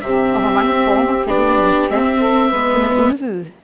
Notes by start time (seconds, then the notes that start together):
0.00 C3 C4 G4 E5
0.65 C4
1.26 B3 D4 D5
1.89 C4 E5
2.18 A4
2.48 G#3 B3 B4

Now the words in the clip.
og hvor mange former kan det egentlig tage? Kan man udvide